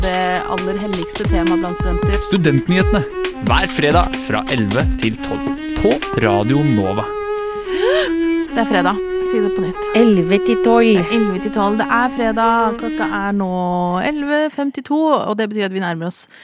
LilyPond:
\new Staff \with { instrumentName = "viola" } { \time 4/4 \tempo 4 = 145 gis'2. e'4 | gis'4.~ gis'16 fis'16 e'8 gis'4 fis'8 | c'1~ | c'8 cis'4 dis'4 g'8 f'8 dis'8~ |
dis'8 gis'2 fis'4 e'8~ | e'8 cis'4 fis'2 gis'8~ | gis'8 fis'2 gis'4 cis'8~ | cis'2 ais4 dis'4 | }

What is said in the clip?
Det aller helligste temaet blant studenter. Studentnyhetene hver fredag fra 11 til 12 på Radio Nova. Det er fredag. Si det på nytt. 11 til 12. 11 til 12. Det er fredag. Klokka er nå 11.52, og det betyr at vi nærmer oss